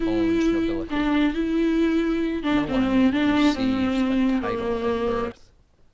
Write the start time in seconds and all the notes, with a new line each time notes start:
0.00 E4
0.90 D4
1.34 E4
2.43 D4
2.68 C4
3.13 D4
3.55 C4
4.42 A#3